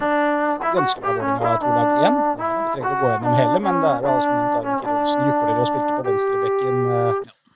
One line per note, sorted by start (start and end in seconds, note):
0.00 0.60 D4
0.62 0.76 E4
0.76 0.96 F#4
1.03 1.20 G4
1.20 1.40 C#4
1.43 1.61 E4
1.61 2.38 D4
2.38 2.78 E4
2.83 3.22 F#4
3.22 3.61 D4
3.61 4.01 C#4
4.06 4.63 D4
4.63 4.83 C#4
4.84 6.03 D4
6.03 7.24 G4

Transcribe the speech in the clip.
Ganske bra Vålerenga 2-lag 1. Ja. Vi trenger ikke å gå gjennom hele, men det er da som nevnt Aron Kiel Olsen. Juklerød spilte på venstrebekken. Ja.